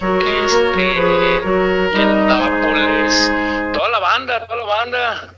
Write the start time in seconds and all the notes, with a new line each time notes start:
0.00 F#3 F#4 A#4 C#5
0.24 G#3
0.49 A#3
0.74 F#3
0.94 F3 G#4 B4
1.41 F#3 F#4 A#4
1.91 G3 D#4 D#5
2.38 G#3 G#4 C5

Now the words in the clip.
este el Nápoles, toda la banda, toda la banda.